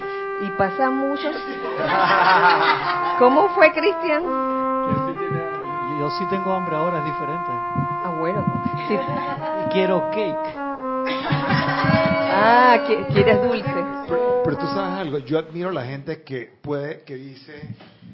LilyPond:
\new Staff \with { instrumentName = "trombone" } { \time 4/4 \tempo 4 = 128 g'1 | f'4 g'4 f'2 | e'4 c'2 g'4 | f'1~ |
f'1 | dis'2~ dis'8 cis'8 c'4 | cis'1 | b4 cis'4 b4 cis'4 | }